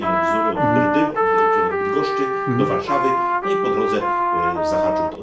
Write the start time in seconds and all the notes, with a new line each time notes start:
0.02 E4
0.55 D4
1.15 A4
1.70 G4
2.87 F4
3.42 G4
3.99 F4
4.55 D#4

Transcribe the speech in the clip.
nie od Bzury, od mhm. Brdy, czy od Bydgoszczy mhm. do Warszawy, no i po drodze y, zahaczył o